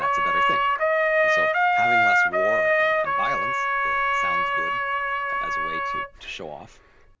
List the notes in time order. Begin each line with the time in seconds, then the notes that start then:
0.00 C#5
0.79 D#5
1.53 F5
2.32 D#5
3.05 C#5